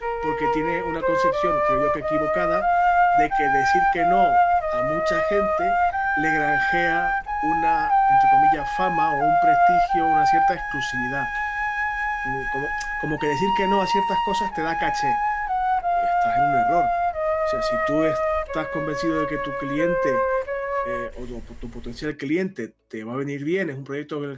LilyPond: \new Staff \with { instrumentName = "flute" } { \time 4/4 \tempo 4 = 91 ais'4. c''8 d''4 dis''4 | f''4 g''4 f''4 dis''4~ | dis''8 f''8 g''2 gis''4 | g''4 gis''4 f''4 g''4 |
gis''1 | ais''2 gis''4. fis''8 | f''2 dis''2 | cis''2 c''4 cis''4 | }